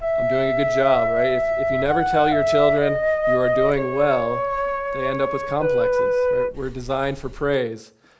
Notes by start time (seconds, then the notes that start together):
0.00 E5
1.85 F#5
2.31 E5
2.79 D#5
3.75 C#5
5.59 B4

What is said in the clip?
I'm doing a good job, right? If, if you never tell your children you are doing well, they end up with complexes, right? We're designed for praise.